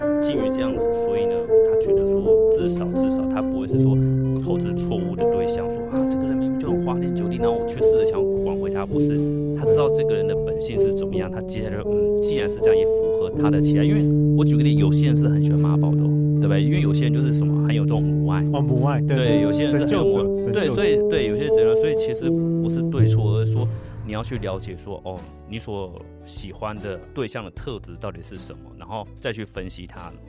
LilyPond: \new Staff \with { instrumentName = "tuba" } { \time 4/4 \tempo 4 = 81 d'8 c'8 ais4 a8 g8 a8 f8 | c'4 c4 f4 ais4 | c'4 f4 ais8 a8 g4 | d4 a4. g8 fis4 |
gis4 a4 d2~ | d1~ | d2 d'4 g4 | gis4 a4 e4 a,4 | }